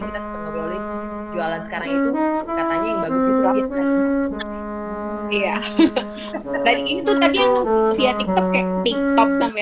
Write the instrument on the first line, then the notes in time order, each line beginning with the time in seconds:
bassoon
0.00 G#3
1.83 C#4
2.12 D#4
2.46 E4
3.07 C4
3.68 C#4
4.29 G#3
6.43 C#3
7.03 C#4
7.35 B3
7.63 A3
7.97 G#3
8.25 F#3
8.89 C#4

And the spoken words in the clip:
kita sempat ngobrolin jualan sekarang itu katanya yang bagus itu via Hmm. Iya. Dan itu tadi yang via TikTok kayak TikTok sampai